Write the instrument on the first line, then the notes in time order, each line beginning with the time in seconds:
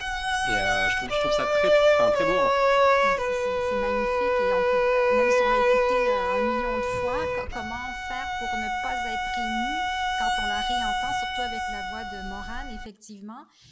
violin
0.00 F#5
1.10 D5
2.14 C#5
3.18 B4
7.51 F#5